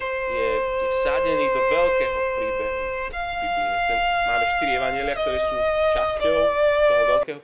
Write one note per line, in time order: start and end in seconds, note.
0.00 3.10 C5
3.12 5.15 F5
5.15 6.19 D#5
6.20 7.23 D5